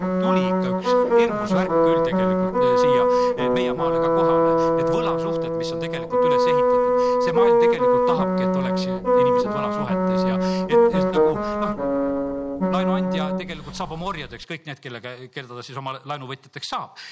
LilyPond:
\new Staff \with { instrumentName = "bassoon" } { \time 4/4 \tempo 4 = 143 fis2 b8 ais8 gis8 fis8 | e4 fis4 b2 | b,4 e2.~ | e2~ e8 b4.~ |
b4. ais4 b4 fis8~ | fis4. b4 gis4 fis8~ | fis4. ais8 fis8 dis8 gis4 | cis2 fis2 | }